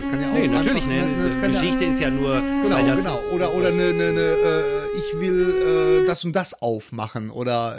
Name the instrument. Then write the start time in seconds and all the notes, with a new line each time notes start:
viola
0.00 C#4
0.77 C4
2.31 C#4
3.04 G#4
5.39 F#4